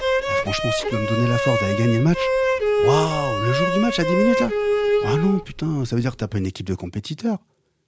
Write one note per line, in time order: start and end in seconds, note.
0.00 0.21 C5
0.21 0.45 C#5
0.46 0.82 D#5
0.83 0.90 G#4
0.90 2.08 C#5
2.13 2.59 C5
2.59 3.07 G#4
3.09 4.00 C#5
4.00 4.48 C5
4.48 5.42 G#4